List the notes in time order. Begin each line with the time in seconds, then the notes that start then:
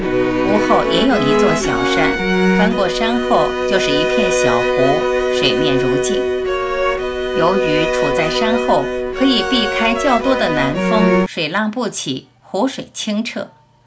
0.00 B2 D#4 F#4 B4
0.56 B3
0.81 A3 C#4
1.09 G#3 B3 G#4 E5
1.60 A#3 C#4 F#4 F#5
2.17 F#3 F#4 A#4
2.69 B3 B4 D#5
6.44 A#3 C#5
6.98 B3 B4 D#5
9.13 A#3 C#5 F#5
9.94 E5
10.19 B3 B4 D#5
10.73 F#3 A#4 C#5
10.99 F4